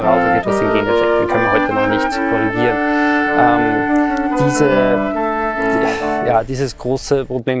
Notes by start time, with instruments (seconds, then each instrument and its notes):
0.00 bassoon F3, clarinet C4, oboe A4, flute F5
0.41 bassoon G3, clarinet G4, flute D#5
0.47 oboe A#4
0.62 bassoon A3
0.84 bassoon A#3, clarinet F4, flute D5
1.27 bassoon B3, oboe D5, flute G5
1.49 clarinet D4
1.69 bassoon C4, clarinet D#4, oboe C5
1.88 oboe A#4
2.10 bassoon C#4, clarinet E4, oboe A4
2.52 clarinet D4, bassoon D4, flute F#5
3.25 bassoon D3
3.87 bassoon D4
4.08 bassoon C#4
4.30 bassoon B3, oboe B4
4.53 bassoon A3
4.69 bassoon G3, flute E5
5.14 bassoon A3, oboe A4
5.54 bassoon A2, clarinet C#4
5.95 bassoon D3, clarinet A3, flute F#5